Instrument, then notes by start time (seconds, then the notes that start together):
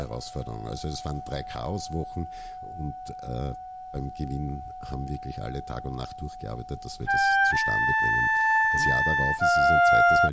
clarinet
0.00 F#5
7.06 G5
7.51 A5
9.39 F5